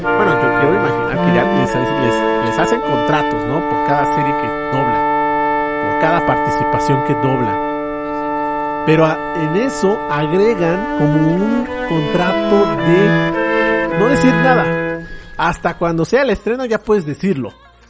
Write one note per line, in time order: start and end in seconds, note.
0.00 1.11 A#2
0.00 1.11 D4
0.00 1.13 F4
0.00 1.13 A#4
1.11 1.39 F3
1.11 1.67 F4
1.11 11.67 A4
1.11 1.67 D5
1.41 1.68 G3
1.67 2.73 A3
1.67 2.78 E4
1.67 2.79 C#5
2.73 10.51 D3
2.73 12.24 D4
2.81 3.34 D5
3.34 12.22 F#5
10.56 11.38 D4
11.38 11.66 C#4
11.66 11.94 B3
11.66 12.78 B4
11.94 12.21 A3
12.22 12.77 G#3
12.22 15.03 E4
12.22 12.77 E5
12.77 13.33 E3
12.77 13.32 G#4
12.77 13.32 D5
13.32 13.88 A3
13.32 13.88 A4
13.32 13.89 C5
13.89 15.03 E3
13.89 15.01 G#4
13.89 15.00 B4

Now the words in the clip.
bueno, yo quiero imaginar que ya les, les, les hacen contratos, ¿no? Por cada serie que doblan. Por cada participación que doblan. Pero en eso agregan como un contrato de no decir nada. Hasta cuando sea el estreno ya puedes decirlo.